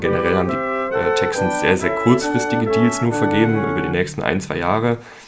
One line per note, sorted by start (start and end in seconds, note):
0.00 0.44 G3
0.00 0.90 G4
0.00 0.45 B4
0.00 0.47 D5
0.45 0.90 C4
0.45 1.32 C5
0.45 0.91 E5
0.90 1.33 A3
0.90 1.35 A4
0.90 1.32 F#5
1.32 1.79 B3
1.32 1.78 D4
1.32 1.76 B4
1.32 1.76 G5
1.78 2.21 C#4
1.78 2.22 E4
1.78 3.99 A4
1.78 2.21 E5
2.21 2.65 D4
2.21 2.66 D4
2.21 2.65 F#5
2.65 3.10 A3
2.65 3.08 C#4
2.65 3.09 E5
3.08 3.99 D3
3.08 3.52 D4
3.08 3.98 F#5
3.53 3.97 C#4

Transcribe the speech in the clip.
Generell haben die äh, Texans sehr, sehr kurzfristige Deals nur vergeben über die nächsten ein, zwei Jahre.